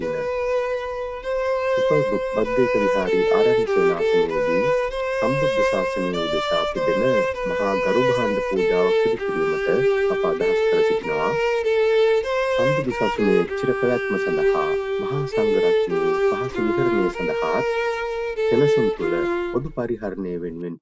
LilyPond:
\new Staff \with { instrumentName = "violin" } { \time 4/4 \tempo 4 = 98 b'2 c''2 | b'4 a'4 g'8 a'8 b'4 | c''2 d''4 c''4 | b'2 a'4 g'4~ |
g'4 a'4 ais'4 a'4 | c''4 ais'8 gis'8 g'2~ | g'4 a'4 g'4 f'4 | ais'2 a'4 f'4 | }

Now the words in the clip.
දින ට්‍රිපල් බ්‍රුක් බද්දේක විහාරී ආරණ්‍ය සේනාසනයේදී සම්බුද්ධ ශාසනය උදෙසා පිදෙන මහා ගරු භාණ්ඩ පූජාවක් සිදු කිරීමට අප අදහස් කර සිටිනවා. සම්බුදු සසුනේ චිර පැවැත්ම සඳහා මහා සංඝරත්නයේ පහසු විහරණය සඳහාත් සෙනසුන් තුළ පොදු පරිහරණය වෙනුවෙන්